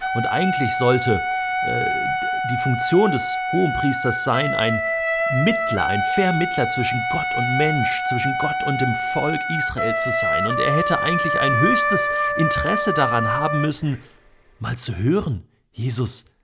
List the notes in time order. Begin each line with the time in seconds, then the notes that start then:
0.00 F#5
4.32 E5
5.77 F#5
9.76 E5
10.49 D5